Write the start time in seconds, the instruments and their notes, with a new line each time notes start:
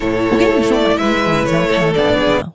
0.00 cello A2, viola E4, violin A4 C#5
0.49 cello A3
0.72 violin D5
0.97 cello G#3, violin B4 E5
1.45 cello A3, violin C#5
1.68 violin A4
1.94 cello B3, viola D4, violin D5
2.19 violin G#4